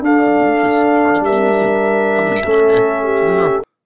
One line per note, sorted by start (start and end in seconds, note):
0.00 1.20 D4
0.00 2.42 D4
0.00 1.24 A4
0.00 1.24 F5
1.20 2.40 G3
1.20 2.44 A#4
1.20 3.64 E5
2.43 3.64 A3
2.43 3.63 C#4
2.43 3.02 A4
3.02 3.62 G4